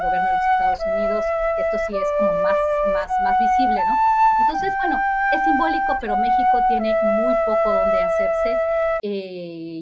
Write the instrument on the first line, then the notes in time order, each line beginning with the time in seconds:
flute
0.00 F#5
0.78 E5
1.91 D5
3.06 F#5
3.76 A5
4.52 G5
6.04 F#5
6.79 E5